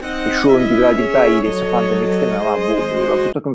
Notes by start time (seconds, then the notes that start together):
0.00 C4 D#4 D#5 F#5
0.48 C#4 E4 E5
0.96 G#4 C#5
1.44 F#3 A4 D#5
2.39 G#3 G#4 C5
2.91 F#4